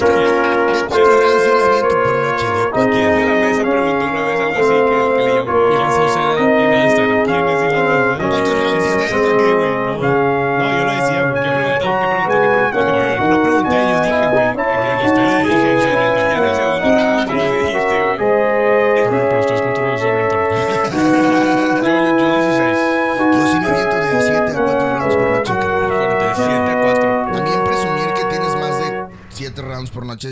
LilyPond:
<<
  \new Staff \with { instrumentName = "trumpet" } { \time 4/4 \tempo 4 = 66 ais'4 c''4 cis''4 dis''4 | f''2 cis''4 dis''4 | f''4 dis''2 f''4~ | f''8 gis''8 ais''8 gis''8 fis''4 gis''4 |
a''4 gis''4 fis''4 e''4 | dis''4 e''2 fis''4 | gis''2. fis''8 e''8 | fis''8 e''8 dis''4 cis''2 | }
  \new Staff \with { instrumentName = "horn" } { \time 4/4 f'4 c''4. ais'8 gis'4~ | gis'8 ais'8 c''4 ais'4. gis'8~ | gis'4 ais'4 gis'2 | cis''4. b'8 cis''8 ais'8 dis''4 |
cis''4 b'4 cis''8 dis''8 gis'8 ais'8 | c''4 cis''2 b'4~ | b'2 e''8 dis''8 cis''8 b'8 | ais'4 b'4 ais'2 | }
  \new Staff \with { instrumentName = "trombone" } { \time 4/4 cis'4 f'2 dis'4 | cis'4 c'4 f'4 dis'4 | cis'8 c'8 cis'4 c'4 cis'4~ | cis'4 fis'4 cis'8 fis'4 e'16 dis'16 |
e'8 fis'8 gis'8 e'4 dis'8 e'8 fis'8 | gis'2 a'4 fis'4 | e'4. fis'8 gis'4 cis'4 | fis'1 | }
  \new Staff \with { instrumentName = "tuba" } { \time 4/4 ais4 a4 ais4 c'4 | cis'4 a4 ais4 c'4 | cis'4 fis4 gis4 cis4~ | cis4 fis8 gis8 ais8 dis'8 b4 |
cis'8 dis'8 e'8 cis'8 ais8 c'8 cis'4 | gis4 cis'2 dis'4 | e'4. dis'8 cis'8 b8 ais8 gis8 | fis4 b4 fis2 | }
>>